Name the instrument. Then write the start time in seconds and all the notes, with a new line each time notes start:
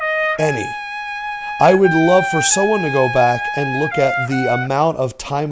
trumpet
0.00 D#5
0.38 G#5
1.82 G5
2.50 G#5
3.91 F5
4.31 F#5